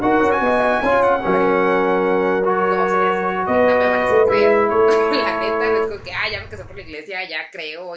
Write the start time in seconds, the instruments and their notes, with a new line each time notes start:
0.00 tuba D#4, trombone F#4, horn A#4, trumpet F#5
0.21 tuba C#4
0.32 trumpet G#5
0.40 tuba B3, horn D#5
0.82 tuba C#4, trombone F4, horn C#5
1.02 trumpet F#5
1.20 tuba F#3, trombone C#4, horn A#4
2.44 trombone F#4, trumpet C#5
3.46 tuba B3, horn B4, trumpet D#5
4.09 tuba A3
4.27 tuba G#3, trombone E4, trumpet E5
4.69 tuba A3, horn A4, trumpet C#5